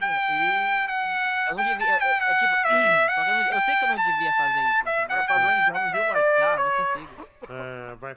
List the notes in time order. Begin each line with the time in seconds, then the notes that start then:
0.00 G5
0.88 F#5
1.57 G5
1.79 A5
2.00 G5
2.20 F#5
2.64 E5
3.08 F#5
3.51 G5
3.97 A5
4.85 E5
5.08 F#5
5.27 G5
5.74 F#5
5.93 E5
6.14 D5
6.57 C#5